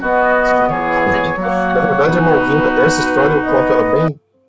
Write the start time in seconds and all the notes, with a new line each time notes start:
0.00 B3 F#4 D#5
0.68 E3 G#4 C#5
1.36 F#3 A#3
1.42 F#4
2.04 B2 D#4 B4
3.43 B3 D#5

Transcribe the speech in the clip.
Sim. Na verdade, a Malvina, essa história eu conto ela bem,